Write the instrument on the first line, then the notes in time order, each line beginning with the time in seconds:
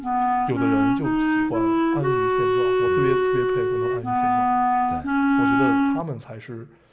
clarinet
0.00 B3
0.52 C#4
1.00 D#4
1.50 E4
2.00 F#4
4.01 B3
5.03 C#4